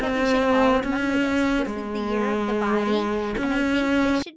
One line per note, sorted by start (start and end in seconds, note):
0.00 0.83 C4
0.83 1.66 C#4
1.66 3.35 G#3
3.37 4.21 C#4